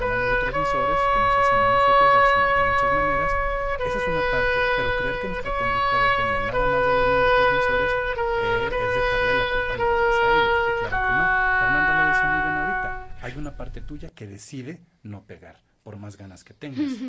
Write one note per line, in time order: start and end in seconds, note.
0.00 0.52 B4
0.52 3.78 C#5
3.78 5.42 B4
5.44 6.53 C#5
6.53 8.16 B4
8.16 8.70 A#4
8.71 9.78 B4
9.78 10.87 A#4
10.90 13.09 F#4